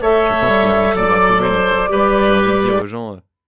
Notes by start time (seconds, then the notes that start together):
0.00 A3 A4 C#5 E5
0.46 G3
0.93 F#3 D5
1.00 D5
1.42 C5
1.88 G3 G4 B4